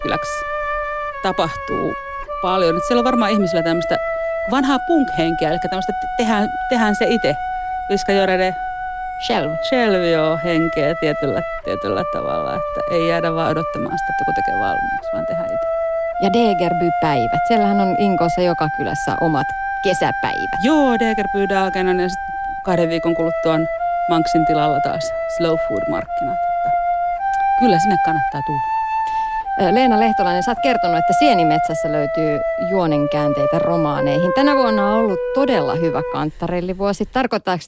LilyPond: \new Staff \with { instrumentName = "flute" } { \time 4/4 \tempo 4 = 53 d''4 cis''4 d''4 e''4 | fis''1~ | fis''16 e''2 d''4.~ d''16~ | d''16 g''4 e''4 f''4.~ f''16~ |
f''16 g''2.~ g''8. | e''4 f''4 e''4 f''4 | g''4 a''4 g''4 f''4 | e''4 d''4 c''4 b'4 | }